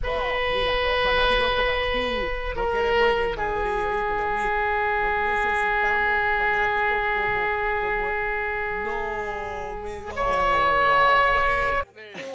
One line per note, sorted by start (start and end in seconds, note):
0.03 2.55 B4
2.55 3.36 A#4
3.36 10.13 G#4
10.15 11.83 C#5